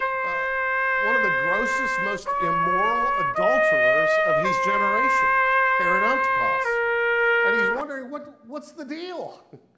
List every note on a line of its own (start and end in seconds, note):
0.00 2.21 C5
2.26 3.34 C#5
3.34 4.43 D#5
4.43 6.65 C5
6.65 7.76 A#4